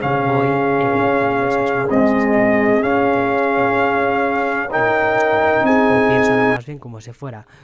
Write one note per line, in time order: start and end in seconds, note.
0.00 0.94 C#3
0.00 1.88 C#4
0.00 4.70 G#4
0.00 1.89 F5
0.94 1.88 C#4
1.89 2.81 G#3
1.89 2.83 C4
1.89 2.82 D#5
2.81 4.69 C#4
2.81 5.62 C#4
2.81 4.70 F5
4.70 6.56 D#4
4.70 5.64 A#4
4.70 5.65 G5
5.62 6.56 C4
5.62 6.56 G#4
5.62 6.56 G#5